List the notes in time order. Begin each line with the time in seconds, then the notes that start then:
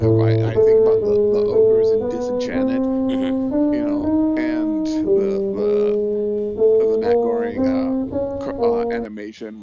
0.00 A2
0.54 A3
1.01 G#3
1.51 A3
2.00 B3
2.53 C4
3.51 D4
4.03 D#4
5.05 G3
5.55 G#3
6.57 A3
7.03 A#3
7.56 C4
8.11 C#4
8.58 A#3